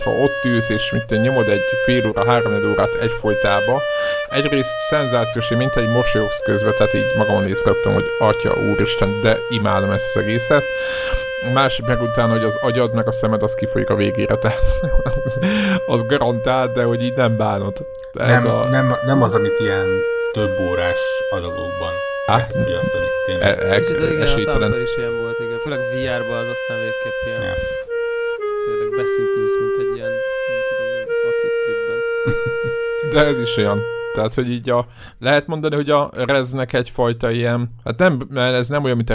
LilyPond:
\new Staff \with { instrumentName = "clarinet" } { \time 4/4 \tempo 4 = 56 cis''4 c''4 ais'4 c''8 d''8 | dis''4 d''4 c''4 ais'4~ | ais'4 c''2 d''4 | c''1~ |
c''4 d''4 ais'4 c''4 | cis''4 c''4 ais'2 | c''2 ais'8 gis'8 g'4 | c''4 ais'2. | }